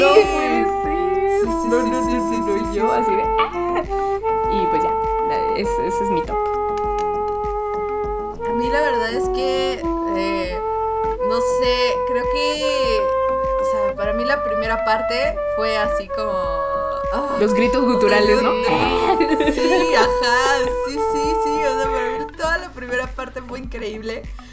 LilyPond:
\new Staff \with { instrumentName = "saxophone" } { \time 4/4 \tempo 4 = 86 g'2 e'2 | a'4 f'8 g'8 a'2 | ais'4 gis'2. | ais'4 fis'4 e'4 a'4 |
b'2 c''2 | d''4 e''4 d''4 cis''4~ | cis''4 b'2 a'4 | b'2 a'2 | }